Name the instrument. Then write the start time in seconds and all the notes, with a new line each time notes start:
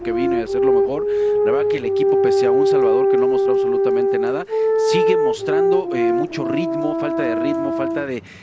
horn
0.00 F4
0.45 G4
0.92 G#4
1.81 G4
4.48 A4
5.38 G4
5.83 F4
6.29 E4